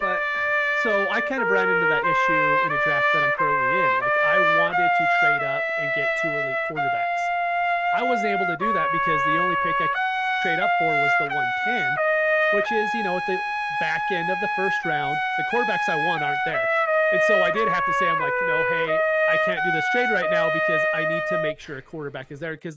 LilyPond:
\new Staff \with { instrumentName = "trumpet" } { \time 4/4 \tempo 4 = 89 d''2 ais'4 c''4 | d''4 c''4 d''4 f''4 | e''2 f''2~ | f''8. cis''2 fis''4 f''16~ |
f''8. fis''4 dis''4 gis''4~ gis''16~ | gis''2 fis''4 gis''4 | fis''8 e''8 dis''4 cis''4 b'4 | dis''4 fis''4 dis''2 | }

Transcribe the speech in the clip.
But so I kind of ran into that issue in a draft that I'm currently in. Like I wanted to trade up and get two elite quarterbacks. I wasn't able to do that because the only pick I could trade up for was the 110, which is, you know, at the back end of the first round, the quarterbacks I want aren't there. And so I did have to say, I'm like, you know, hey, I can't do this trade right now because I need to make sure a quarterback is there because